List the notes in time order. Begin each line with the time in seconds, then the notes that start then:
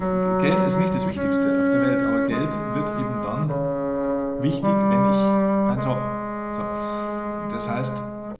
0.00 F#3
1.14 C#4
2.30 G#3
3.47 C#3
4.61 G3
5.75 G#3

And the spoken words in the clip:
Geld ist nicht das Wichtigste auf der Welt, aber Geld wird eben dann wichtig, wenn ich keins habe. So. Das heißt,